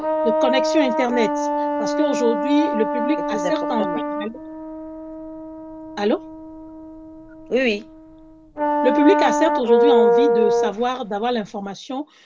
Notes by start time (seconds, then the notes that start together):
0.00 D#4
1.08 D4
4.28 D#4
8.56 D4
9.64 A#3